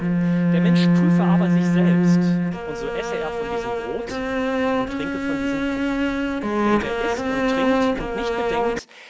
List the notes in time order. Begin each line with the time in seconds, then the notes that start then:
0.00 F3
2.52 A#3
4.10 C4
4.87 C#4
6.42 G#3
6.82 A#3
7.17 C4
7.98 A#3